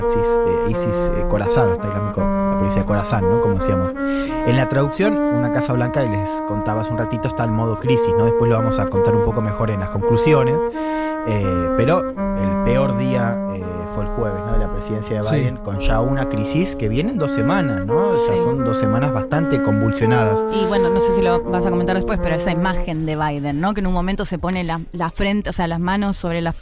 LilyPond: \new Staff \with { instrumentName = "bassoon" } { \time 4/4 \tempo 4 = 84 ais4 f4 ais8 gis8 g4 | gis8 ais8 c'8 cis'8 dis'4 d'4 | dis'2. ais4 | c'8 ais8 gis4 ais4 dis'4 |
c'4 g2 gis4~ | gis2 cis2 | cis'4 ais4 c'4 cis'4 | a4 ais4 ais,4 f4 | }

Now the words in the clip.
ISIS, eh, ISIS eh, Khorasan, está islámico, la provincia de Khorasan, ¿no? Como decíamos. En la traducción, una Casa Blanca, y les contaba hace un ratito, está en modo crisis, ¿no? Después lo vamos a contar un poco mejor en las conclusiones, eh, pero el peor día eh, fue el jueves, ¿no? De la presidencia de Sí. Biden, con ya una crisis que viene en dos semanas, ¿no? O sea, Sí. son dos semanas bastante convulsionadas. Y bueno, no sé si lo vas a comentar después, pero esa imagen de Biden, ¿no? Que en un momento se pone la, la frente, o sea, las manos sobre la,